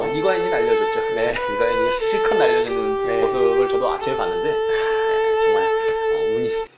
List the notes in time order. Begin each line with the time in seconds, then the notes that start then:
0.00 A4
1.34 B4
2.00 A4
2.68 G4
3.99 A4